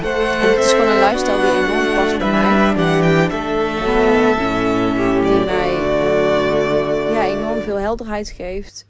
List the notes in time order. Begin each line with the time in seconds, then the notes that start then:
0.00 A3 A4 C5 F#5
0.57 C4 E5
1.10 B3 D4 F#4 F#5
1.65 A3
2.20 G3 B4 E5
2.75 E3 G4 F#5
3.02 G5
3.29 A3 A4 E5
3.85 B3
4.38 A2 C#4
4.96 G4
5.23 D5
5.47 D3 A3 F#4